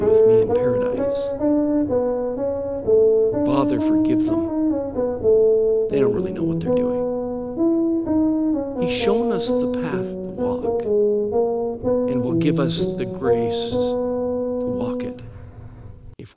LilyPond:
\new Staff \with { instrumentName = "tuba" } { \time 4/4 \tempo 4 = 127 a4 b4 cis'4 d'4 | b4 cis'4 a4 d'4 | dis'4 e'8 dis'8 cis'8 b8 a4~ | a8 gis8 fis8 e8 b2 |
e'4 dis'4 cis'8 b8 ais4 | b4 fis4 b8 ais8 gis4 | ais4 b4 e4 fis4 | ais4 b2. | }